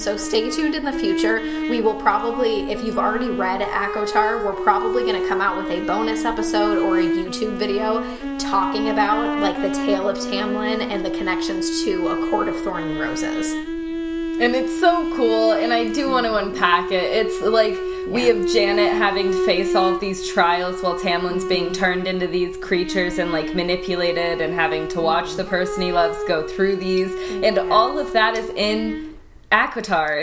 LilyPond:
\new Staff \with { instrumentName = "viola" } { \time 4/4 \tempo 4 = 66 dis'4 e'8 dis'8 cis'4 b4 | gis'4 fis'4 dis'4 e'4 | b4 cis'4 d'8 cis'8 b4 | e'2 dis'4 e'4~ |
e'2 fis'2 | f'4 fis'8 f'8 fis'2~ | fis'4 dis'4 fis'2 | gis'4 fis'2~ fis'8 dis'8 | }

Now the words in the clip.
So stay tuned in the future. We will probably, if you've already read ACOTAR, we're probably going to come out with a bonus episode or a YouTube video talking about like the tale of Tamlin and the connections to A Court of Thorn and Roses. And it's so cool, and I do want to mm-hmm. unpack it. It's like we have Janet having to face all of these trials while Tamlin's being mm-hmm. turned into these creatures and like manipulated and having to watch mm-hmm. the person he loves go through these. And all of that is in ACOTAR,